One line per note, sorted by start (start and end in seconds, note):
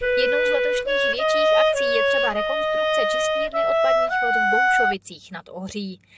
0.01 0.86 B4
0.86 1.15 C#5
1.18 1.74 D#5
1.74 2.32 C#5
2.32 3.49 D#5
3.52 4.09 E5
4.09 4.94 F#5